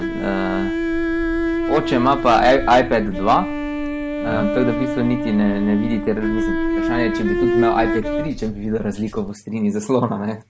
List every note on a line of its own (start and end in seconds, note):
0.00 3.10 E4
3.12 6.21 D4
6.21 7.24 E4
7.24 7.75 F4
7.75 8.01 E4
8.03 8.29 D4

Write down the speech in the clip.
Uh, oče ima pa i- iPad 2. Um, tako da v bistvu niti ne, ne vidite, mislim, vprašanje je, če bi tudi imel iPad 3, če bi videl razliko v strini zaslona, ne?